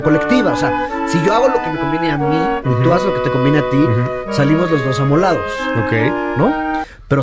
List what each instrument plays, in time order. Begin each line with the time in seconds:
0.00 bassoon D3, clarinet D4, oboe F#4, flute D5
0.43 bassoon B3, oboe B4, flute G#5
0.87 bassoon C#4, clarinet E4, oboe A4, flute A5
1.30 clarinet B3, bassoon D#4, oboe B4
1.72 bassoon E4, clarinet E4, flute G#5
2.16 bassoon A#3, clarinet C#4, oboe C#5, flute F#5
2.62 bassoon B3, clarinet F#4, oboe B4, flute D#5
4.24 bassoon G3, clarinet A#4, oboe C#5
4.67 bassoon G#3, clarinet G#4
5.11 oboe C5
5.55 bassoon C4, clarinet D#4, flute G#5
5.94 bassoon D4, clarinet F4, oboe A#4
6.39 bassoon D#4, clarinet D#4, flute G5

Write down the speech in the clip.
colectiva. O sea, si yo hago lo que me conviene a mí y tú haces lo que te conviene a ti, salimos los dos amolados, Ok. ¿no? Pero